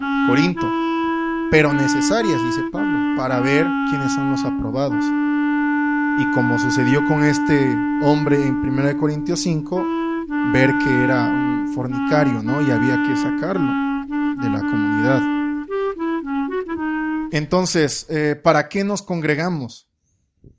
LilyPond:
\new Staff \with { instrumentName = "clarinet" } { \time 4/4 \tempo 4 = 111 cis'4 e'2 d'4 | e'4 d'4 cis'2~ | cis'4 d'2.~ | d'1~ |
d'2 e'4 d'4~ | d'2 cis'4 d'4~ | d'4 cis'4 d'8 cis'8 d'4~ | d'4 g'8 e'8 cis'8 fis'16 e'16 dis'4 | }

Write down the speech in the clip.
Corinto, pero necesarias, dice Pablo, para ver quiénes son los aprobados. Y como sucedió con este hombre en 1 Corintios 5, ver que era un fornicario, ¿no? Y había que sacarlo de la comunidad. Entonces, eh, ¿para qué nos congregamos?